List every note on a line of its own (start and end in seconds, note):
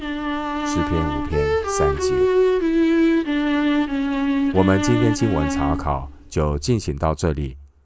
0.00 1.29 D4
1.31 1.63 A4
1.63 1.96 G4
1.97 2.60 F#4
2.60 3.25 E4
3.25 3.87 D4
3.87 4.52 C#4
4.56 5.18 D4
5.18 5.82 C#4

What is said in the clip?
诗篇五篇三节。我们今天经文查考就进行到这里。